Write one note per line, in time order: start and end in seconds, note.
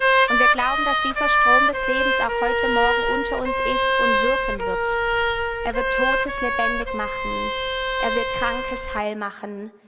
0.00 0.27 C5
0.27 0.56 D5
0.57 1.14 D#5
1.15 1.72 D5
1.72 2.27 C5
2.27 3.41 A#4
3.44 4.58 C5
4.58 5.73 A#4
5.73 6.27 C5
6.27 6.84 C#5
6.85 9.00 C5